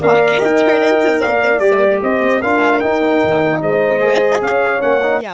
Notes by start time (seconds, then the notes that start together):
0.00 A#3 A#4 D5 F5
0.39 D#4 D#5 G5
1.21 A#3 D5 F5
1.59 G3 G4 D5
2.02 C4 C5 D#5
2.40 D4 F4 A#4 F5
2.80 D#4 G5
3.24 D#3
3.61 G#3 C5 D#5
4.00 G#4
4.41 C#4 C#5 F5
4.80 A#3 C#4 F#5
5.02 D#4